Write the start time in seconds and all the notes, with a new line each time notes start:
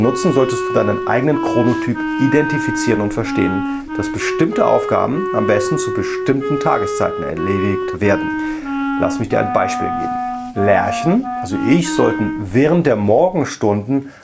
0.00 F#4
1.28 E4
1.91 D#4
3.19 C#4
3.84 D#4
4.16 F#4
4.47 G#4
5.10 F#4
6.37 G#4
7.34 F#4
7.99 D#4
8.60 C#4
9.28 B3
10.53 A#3
11.19 B3
11.48 C#4
11.80 D#4